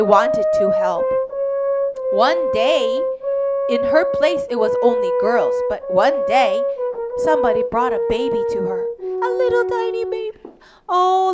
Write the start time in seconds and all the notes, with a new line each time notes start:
0.00 D#5
0.95 C5
1.29 C#5
1.94 C5
3.20 C#5
4.48 B4
5.79 C#5
6.77 B4
6.94 A#4
7.10 B4
7.72 A#4
8.99 F#4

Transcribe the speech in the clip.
wanted to help. One day, in her place, it was only girls, but one day, somebody brought a baby to her. A little tiny baby. Oh,